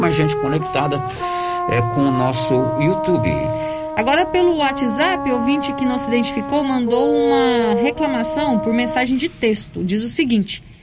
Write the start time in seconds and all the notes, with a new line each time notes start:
0.00 G#4
0.59 F#4
1.18 F4
2.32 D#4
4.56 C#4
6.81 A#3
7.95 D#4